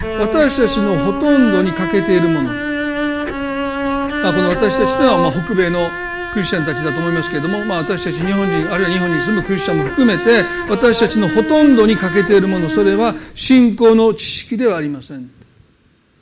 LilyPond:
\new Staff \with { instrumentName = "cello" } { \time 4/4 \tempo 4 = 146 a4 cis'2 d'4 | e'2 d'2 | cis'2 d'4 c'4~ | c'4 f'2.~ |
f'1 | g'4 f'2 g'4 | f'2 ais4 dis'4~ | dis'4 f'4 dis'2 | }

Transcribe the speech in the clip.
私たちのほとんどに欠けているもの、まあ、この私たちというのはまあ北米のクリスチャンたちだと思いますけれども、まあ、私たち日本人あるいは日本に住むクリスチャンも含めて私たちのほとんどに欠けているものそれは信仰の知識ではありません。